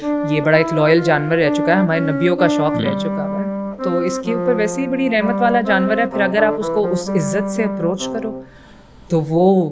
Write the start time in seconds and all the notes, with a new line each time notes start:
0.00 D4
0.51 E4
0.96 F4
1.42 D4
1.89 C#4
2.36 D4
2.82 G3
3.77 C4
4.23 F3
5.19 G3
5.63 C4
6.10 C3
6.35 D3
6.60 E3
6.81 F3
7.05 G3
7.96 C3